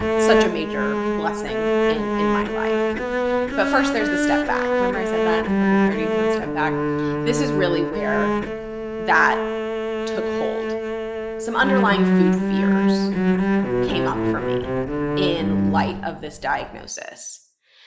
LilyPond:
\new Staff \with { instrumentName = "cello" } { \time 4/4 \tempo 4 = 121 a4 gis2 a4 | gis4 a4 b4 cis'4 | d'4 b4 a4 g4 | a4 d2. |
gis4 a2.~ | a2.~ a8 g8 | fis4 g4. fis8 g8 b,8 | c8 a,8 b,8 c8 d4 g,4 | }